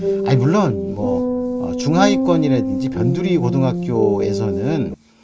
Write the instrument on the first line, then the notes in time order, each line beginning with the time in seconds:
tuba
0.00 G3
1.01 B3
1.94 C4
2.94 F3
3.93 G3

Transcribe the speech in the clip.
아니 물론 뭐 어, 중하위권이라든지 변두리 고등학교에서는